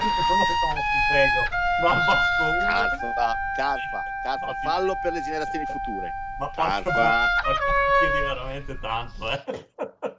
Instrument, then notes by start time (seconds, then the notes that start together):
oboe
0.00 A#5
0.75 G#5
1.51 F5
2.97 G5
6.87 F5
7.43 D#5
7.60 C#5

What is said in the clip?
no, ti prego. No, Bosco Carfa, Carfa, Carfa, no, fallo per le generazioni future. Ma, Carfa. ma mi chiedi veramente tanto, eh?